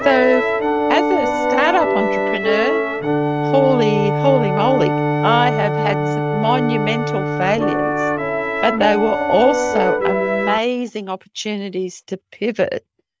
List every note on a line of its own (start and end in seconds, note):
0.00 0.59 C#4
0.00 0.62 E4
0.00 1.19 A4
0.00 0.61 E5
0.59 1.20 D4
0.59 2.41 D4
0.59 1.80 F#5
1.19 1.82 B3
1.19 2.40 B4
1.80 2.41 G3
1.80 3.01 E5
2.41 3.00 A3
2.41 3.02 C#4
2.41 9.38 A4
3.00 7.54 D3
3.00 7.58 D4
3.00 7.56 F#5
7.57 8.16 D4
7.57 8.18 F#4
7.57 8.17 D5
8.16 8.77 C#4
8.16 8.78 E4
8.16 8.78 E5
8.78 9.99 D4
8.78 9.08 D4
8.78 10.00 F#5
9.08 9.39 C#4
9.38 9.70 B3
9.38 10.58 B4
9.71 9.99 A3
9.99 10.58 G3
9.99 10.58 E4
9.99 10.58 E5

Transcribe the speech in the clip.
So as a startup entrepreneur, holy, holy moly, I have had Mhm. some monumental failures, but they Mhm. were also amazing opportunities to pivot